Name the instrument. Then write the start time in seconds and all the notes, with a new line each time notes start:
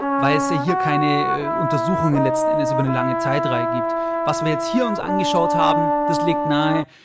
trombone
0.00 C#4
0.67 F#4
1.40 E4
2.14 D#4
2.86 E4
5.05 D4